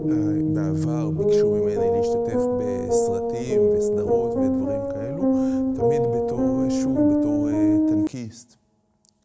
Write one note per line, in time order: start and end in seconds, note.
0.00 1.15 D#3
1.17 1.75 G#3
1.76 2.32 A#3
2.32 2.88 B3
2.88 3.46 A#3
3.48 4.06 G#3
4.06 4.34 A#3
4.34 4.63 C4
4.63 5.20 C#4
5.20 5.78 C4
5.78 6.36 A#3
6.37 6.94 C4
6.95 7.51 D4
7.51 8.07 D#4